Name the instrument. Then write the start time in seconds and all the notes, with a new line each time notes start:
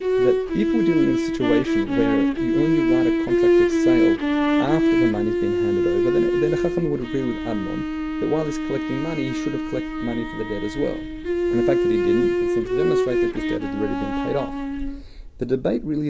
viola
0.00 F#4
0.49 E4
1.40 D4
1.65 E4
1.86 C#4
2.36 E4
3.28 F4
3.70 E4
4.20 D4
4.67 E4
5.13 F4
7.02 D#4
11.24 F4
12.66 F#4
13.08 F4
13.37 D#4
13.59 C#4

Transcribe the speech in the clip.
that if we're dealing with a situation where you only write a contract of sale after the money's been handed over, then then Chacham would agree with Admon that while he's collecting money, he should have collected money for the debt as well. And the fact that he didn't it seems to demonstrate that this debt had already been paid off. The debate really